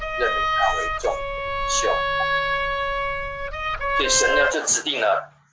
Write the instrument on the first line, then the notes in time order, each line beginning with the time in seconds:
oboe
0.00 D#5
1.03 C#5
3.51 D#5
3.79 C#5
4.03 C5